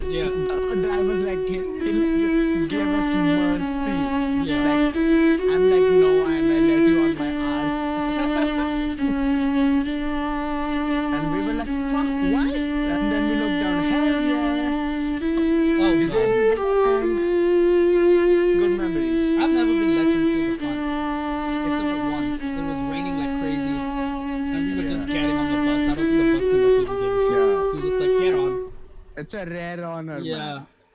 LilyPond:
\new Staff \with { instrumentName = "viola" } { \time 4/4 \tempo 4 = 67 fis'2 e'4 d'4 | cis'4 d'8 e'8 fis'4 e'4 | d'2 cis'4 d'4~ | d'4 cis'4 d'2~ |
d'4 e'4 a'8 g'8 f'4~ | f'4 e'2 d'4~ | d'4 cis'2. | d'4 e'8 fis'8 g'4 fis'4 | }